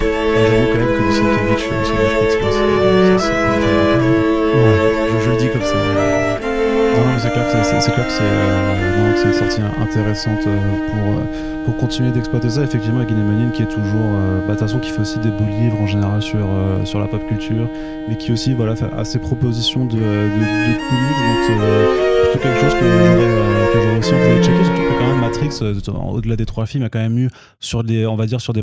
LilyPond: <<
  \new Staff \with { instrumentName = "violin" } { \time 4/4 \tempo 4 = 75 cis''4 b'4 cis''4 d''4 | e''8 d''8 cis''2 d''8 e''8 | f''1 | g''1~ |
g''1~ | g''1~ | g''4. gis''8 ais''4 dis''4 | f''8 dis''8 cis''4 c''8 ais'4. | }
  \new Staff \with { instrumentName = "violin" } { \time 4/4 a'4 b'4 a'2 | b'4 a'2 g'4 | a'4 ais'2.~ | ais'1~ |
ais'1~ | ais'1~ | ais'2. a'8 ais'8 | c''4. ais'8 a'4 f'4 | }
  \new Staff \with { instrumentName = "viola" } { \time 4/4 e'2. fis'4 | e'2. d'4 | c'4 d'4 dis'4 f'4 | dis'1~ |
dis'1~ | dis'1~ | dis'2~ dis'8 f'8 fis'4 | f'2 dis'8 cis'4. | }
  \new Staff \with { instrumentName = "cello" } { \time 4/4 a4 gis4 a4 gis8 fis8 | gis4 a2 ais4 | a4 ais4 c'4 d'4 | dis'2 dis2~ |
dis1~ | dis1~ | dis4 dis'4 cis'4 c'8 ais8 | a8 f8 ais4 f4 ais,4 | }
>>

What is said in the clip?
bah, j'avoue quand même que du Sienkiewicz sur Matrix, moi, ça, ça peut me faire grimper au rideau. Ouais. Je, je le dis comme ça, voilà. je- Non, non, mais c'est clair, que c'est clair que c'est euh, une sortie intéressante euh, pour, euh, pour continuer d'exploiter ça. Effectivement, avec Guinémanine qui est toujours, euh, bah, de toute façon, qui fait aussi des beaux livres en général sur, euh, sur la pop culture, mais qui aussi voilà, fait, a ses propositions de, de, de comics. Donc, plutôt quelque chose que j'aurais que j'aurais aussi envie d'aller checker. Surtout que, quand même, Matrix, au-delà des trois films, a quand même eu sur des, on va dire, sur des